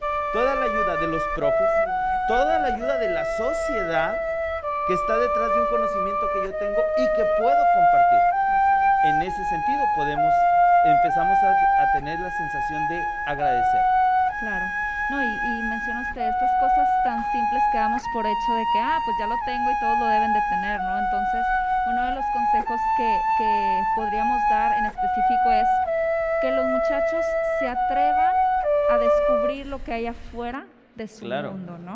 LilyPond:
\new Staff \with { instrumentName = "flute" } { \time 4/4 \tempo 4 = 65 d''4. e''8 fis''4 e''4~ | e''4 d''2 dis''4 | f''4 g''4 gis''4 f''4 | g''4 gis''4. fis''4 gis''8~ |
gis''4. fis''4 gis''4 ais''8~ | ais''4 gis''4. fis''4. | gis''8 a''4. gis''4 fis''4 | e''2 fis''4 d''4 | }